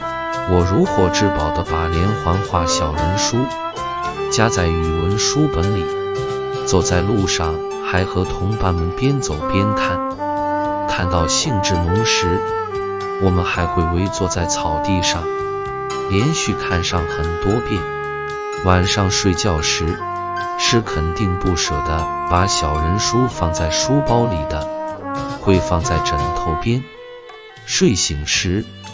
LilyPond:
\new Staff \with { instrumentName = "trombone" } { \time 4/4 \tempo 4 = 72 e'4 d'4 g'4 c'8 d'8 | e'8 f'8 g'2.~ | g'2.~ g'16 c'8.~ | c'16 d'4 c'8 d'8 a'4 g'8.~ |
g'16 f'8 e'8 d'4 g'4.~ g'16~ | g'16 gis'2.~ gis'8. | f'4 g'4 f'2 | dis'2 cis'8 dis'8 f'4 | }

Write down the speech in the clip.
我如获至宝的把连环画小人书夹在语文书本里，走在路上。还和同伴们边走边看，看到兴致浓时，我们还会围坐在草地上，连续看上很多遍。晚上睡觉时，是肯定不舍得把小人书放在书包里的，会放在枕头边。睡醒时，